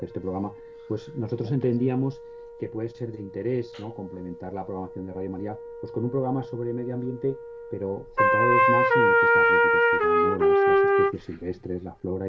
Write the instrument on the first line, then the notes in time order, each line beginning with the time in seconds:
trumpet
0.00 A#4
8.17 C5
8.90 A#4
10.00 G#4
10.40 G4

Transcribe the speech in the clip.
de este programa, pues nosotros entendíamos que puede ser de interés ¿no? complementar la programación de Radio María pues con un programa sobre medio ambiente, pero centrados más en lo que es la biodiversidad, ¿no? Las, las especies silvestres, la flora